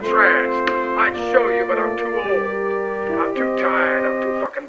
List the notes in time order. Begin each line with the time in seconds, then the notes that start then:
0.00 A3 C4 F4 C5
1.12 A#3 D5
1.68 A3
1.96 A#3
2.23 G3 G4 A#4
3.09 E4
3.34 C4 C5 D#5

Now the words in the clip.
Trask. I'd show you, but I'm too old. I'm too tired. I'm too fucking